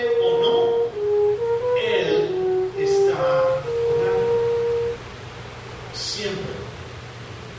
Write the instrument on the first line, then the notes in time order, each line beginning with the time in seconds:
horn
0.00 A#4
0.93 G#4
1.37 A#4
1.60 B4
1.81 A#4
2.03 G#4
2.26 F#4
2.73 G4
3.16 C5
3.64 A#4